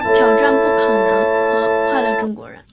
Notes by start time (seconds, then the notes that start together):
0.00 A3 E4 C#5 A5